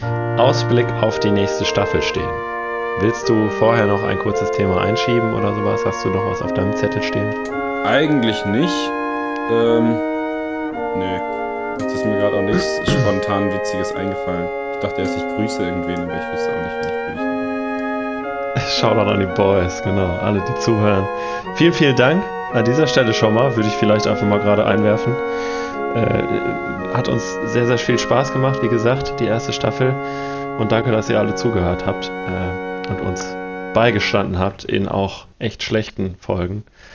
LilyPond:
<<
  \new Staff \with { instrumentName = "trumpet" } { \time 4/4 \tempo 4 = 56 ais'4. c''8 d''4 dis''4 | f''4 cis''4 dis''4 f''8 fis''8 | gis''4 fis''4 f''4 dis''4~ | dis''4 f''2 g''4 |
gis''4 f''4 fis''4 gis''4 | ais''4 dis''4 f''4 fis''4 | f''4 dis''2 f''4~ | f''4 fis''2. | }
  \new Staff \with { instrumentName = "horn" } { \time 4/4 f'4 g'8 a'8 ais'2 | c''4 ais'4 gis'2 | ais'2~ ais'8 gis'8 g'4 | c''4 cis''2. |
dis''4 cis''2 b'4 | ais'4 b'8 ais'8 gis'4 ais'4 | f'4 ais'4 gis'2~ | gis'4 ais'2. | }
  \new Staff \with { instrumentName = "trombone" } { \time 4/4 d'4 dis'4 f'4 g'4 | f'2 dis'4 cis'8 dis'8 | f'4 dis'4 d'4 dis'4 | gis'2. ais'4 |
gis'2 cis'8 dis'8 f'4 | fis'2 f'8 gis'8 cis'4~ | cis'2 c'4 cis'4~ | cis'1 | }
  \new Staff \with { instrumentName = "tuba" } { \time 4/4 ais,4 ais2 g4 | a4 ais4 c'4 cis'4 | d'4 dis'4 ais4 c'8 ais8 | gis4 cis'4 c'4 ais4 |
c'4 cis'8 b8 ais4 gis4 | fis4 b8 gis8 cis'8 b8 ais4 | gis4 fis4 gis4 cis4~ | cis4 fis2. | }
>>